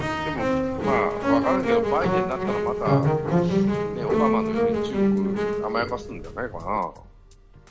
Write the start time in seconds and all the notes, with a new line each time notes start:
0.00 D#4
0.38 C4
0.83 G#3
1.22 C#4
1.42 C4
1.64 A#3
1.82 G#3
2.04 F#3
2.45 G#3
2.86 C#3
3.05 D#3
3.30 F3
3.49 G3
3.67 G#3
4.12 A3
4.54 A#3
4.72 G#3
4.93 G3
5.35 G#3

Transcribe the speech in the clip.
でも、まあ、わからんけど、バイデンになったらまた、ね、オバマのように中国甘やかすんじゃないかな。